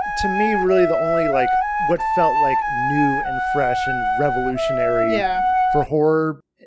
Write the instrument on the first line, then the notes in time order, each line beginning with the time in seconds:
flute
0.00 G#5
0.68 E5
1.32 F#5
1.61 G#5
1.97 A5
2.61 G#5
3.23 F#5
4.54 E5
5.19 F#5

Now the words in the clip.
to me, really the only like what felt like new and fresh and revolutionary Yeah. for horror